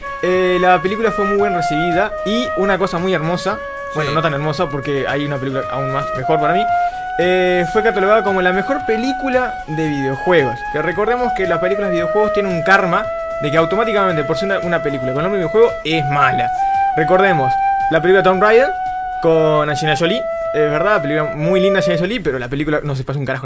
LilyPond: \new Staff \with { instrumentName = "flute" } { \time 4/4 \tempo 4 = 87 cis''4. dis''8 f''4 dis''4 | cis''1 | dis''4 f''4 fis''2~ | fis''2 gis''2 |
fis''8 e''8 dis''4 e''2~ | e''2. fis''4 | g''8 fis''8 g''4 fis''2 | e''8 fis''16 g''16 e''2 d''4 | }